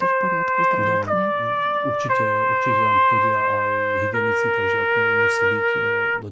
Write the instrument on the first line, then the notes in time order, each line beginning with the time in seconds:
trumpet
0.00 C5
1.07 D5
2.09 C5
4.13 A#4